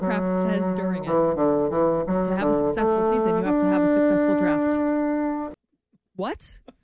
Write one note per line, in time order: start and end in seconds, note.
0.00 1.03 F#3
1.05 1.35 E3
1.35 1.69 D3
1.70 2.04 E3
2.06 2.39 F#3
2.39 2.73 D3
2.76 3.43 A3
3.43 5.50 D4